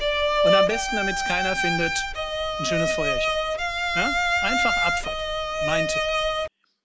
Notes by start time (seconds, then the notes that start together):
0.00 D5
0.69 G5
2.14 D#5
3.58 F5
5.03 D#5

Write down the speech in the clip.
Und am besten, damit es keiner findet, ein schönes Feuerchen. Ja? Einfach abfackeln. Mein Tipp.